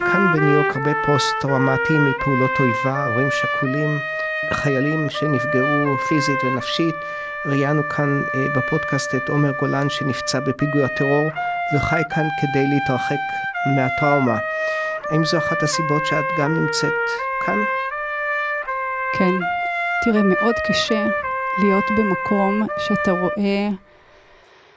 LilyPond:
\new Staff \with { instrumentName = "trumpet" } { \time 4/4 \tempo 4 = 82 f'8 g'8 a'4 ais'4 c''4 | d''4 dis''2 d''4 | c''4 d''2.~ | d''2~ d''8 dis''4 f''8~ |
f''8 g''2 f''4 dis''8~ | dis''8 d''4 c''4 ais'4 c''8~ | c''8 d''4 c''4 f''4 d''8 | dis''8 d''8 c''2 d''4 | }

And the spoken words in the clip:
כאן בניו יורק הרבה פוסט-טראומטיים מפעולות אויבה, הורים שכולים, חיילים שנפגעו פיזית ונפשית. ראיינו כאן אה, בפודקאסט את עומר גולן שנפצע בפיגוע טרור וחי כאן כדי להתרחק מהטראומה. האם זו אחת הסיבות שאת גם נמצאת כאן? כן. תראה, מאוד קשה להיות במקום שאתה רואה